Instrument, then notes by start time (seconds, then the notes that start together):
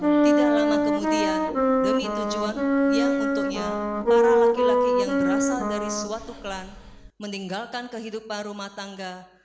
bassoon
0.00 D4
1.01 D#4
1.53 C4
2.01 G#3
2.54 C#4
3.53 G#3
4.04 A#3
4.54 B3
5.05 C#4
5.59 G#3